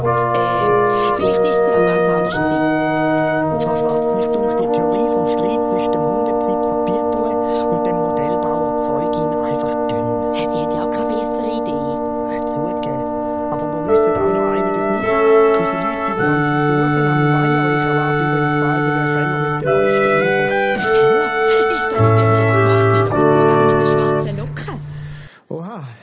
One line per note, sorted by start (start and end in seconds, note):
0.00 0.58 A#3
0.00 1.19 F4
0.00 15.00 A#4
0.00 1.19 D5
0.59 1.16 G#3
1.19 1.74 F#3
1.19 2.32 A#3
1.19 2.31 D#5
1.74 2.31 F3
2.31 3.50 D#3
2.31 4.62 D#4
2.31 3.45 F#5
3.45 13.86 A#3
3.45 13.84 F5
4.66 15.05 D4
13.86 14.15 A3
13.86 16.17 E5
14.15 15.02 G3
15.00 16.17 A3
15.00 16.17 C#4
15.00 19.62 A4
16.17 19.63 D3
16.17 21.94 D4
16.17 19.63 F#5
19.62 20.78 G3
19.62 20.78 B4
19.62 20.21 E5
20.21 20.50 F#5
20.50 20.77 G5
20.77 21.95 A3
20.77 22.53 A4
20.77 21.93 F#5
21.93 23.09 A2
21.93 23.09 C#4
21.93 23.08 E5
22.53 23.11 G4
23.09 24.25 D3
23.09 24.27 A3
23.09 24.27 F#4
23.09 24.26 D5